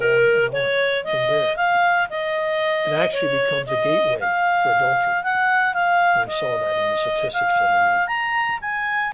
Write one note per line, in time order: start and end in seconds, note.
0.00 0.52 A#4
0.52 1.04 C#5
1.04 1.56 D#5
1.56 2.08 F5
2.09 3.13 D#5
3.13 3.65 C#5
3.65 4.18 D#5
4.20 5.23 F5
5.23 5.74 F#5
5.74 6.26 F5
6.26 7.31 D#5
7.32 8.07 F5
8.07 8.59 A#5
8.61 9.12 G#5